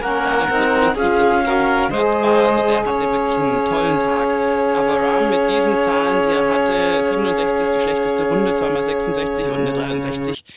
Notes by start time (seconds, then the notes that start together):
0.00 A#3 C#4 A#4 F#5
0.49 C4 D#4
0.94 C#4 F4 G#4 F5
1.43 F#4 A#4
1.90 G#3 G#4 C5 D#5
2.84 C#4 C#5 F5
9.41 C#3